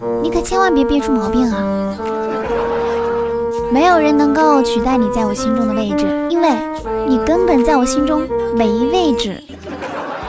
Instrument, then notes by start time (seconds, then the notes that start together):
bassoon
0.00 A#2
0.50 A#3
0.97 A3
1.50 G3
1.96 A3
2.45 A#3
3.89 A3
4.38 A#3
4.88 B3
5.35 C4
5.88 D4
6.33 D#4
6.84 A3
7.31 A#3
7.79 C4
8.27 A#3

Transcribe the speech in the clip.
你可千万别憋出毛病啊！没有人能够取代你在我心中的位置，因为你根本在我心中没位置。